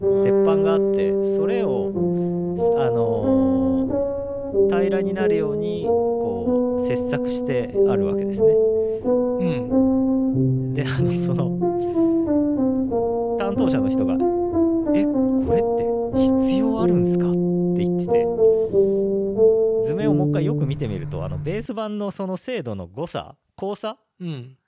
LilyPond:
\new Staff \with { instrumentName = "tuba" } { \time 4/4 \tempo 4 = 93 g2. f4 | ais4 c'4 cis'4 g4 | gis4 ais4 b2 | g4 a4 b4 c'4 |
c4 f4 f'8 e'8 d'8 c'8 | ais4 c'4 f'8 e'8 d'8 c'8 | ais4 c'4 f2 | ais8 a8 g4 a4 d4 | }